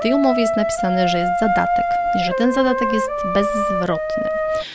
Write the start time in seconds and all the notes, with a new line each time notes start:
0.00 E5
0.77 F5
2.30 C5
3.07 D5
3.86 D#5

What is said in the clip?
tej umowie jest napisane, że jest zadatek i że ten zadatek jest bezzwrotny,